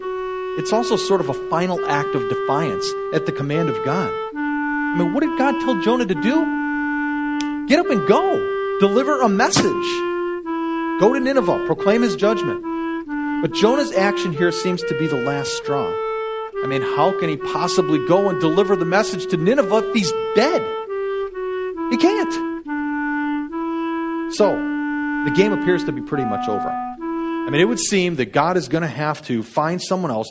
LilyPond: \new Staff \with { instrumentName = "clarinet" } { \time 4/4 \tempo 4 = 69 fis'2 g'2 | a'4 d'4 e'4 d'4~ | d'4 g'2 f'4 | e'4 f'8 g'8 f'8 e'8 d'8 e'8 |
f'8 a'8 ais'4 a'4 g'4 | fis'2~ fis'8 g'8 a'4 | g'8 fis'8 e'4 d'4 e'4 | d'2 b4 e'4 | }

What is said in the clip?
it's also sort of a final act of defiance at the command of God. I mean, what did God tell Jonah to do? Get up and go. Deliver a message. Go to Nineveh, proclaim his judgment. But Jonah's action here seems to be the last straw. I mean, how can he possibly go and deliver the message to Nineveh if he's dead? He can't. So, the game appears to be pretty much over. I mean, it would seem that God is going to have to find someone else